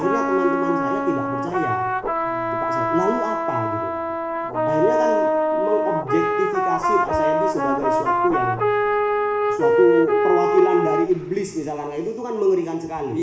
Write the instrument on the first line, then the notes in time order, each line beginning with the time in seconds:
trombone
0.00 C#4
1.53 F#4
2.06 E4
4.54 D#4
6.08 G#4
6.54 F#4
6.82 F4
7.08 D#4
7.56 C#4
7.82 D#4
8.05 F4
8.32 F#4
8.59 G#4
9.59 A#4
10.07 G#4